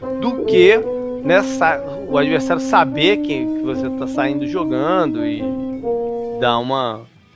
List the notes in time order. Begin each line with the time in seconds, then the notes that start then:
0.02 C4
0.43 A3
0.82 B3
1.23 C4
1.65 C#4
2.08 C4
2.91 D4
3.30 D#4
3.73 C4
4.14 D4
4.55 D#4
5.16 D4
5.39 C4
5.82 A#3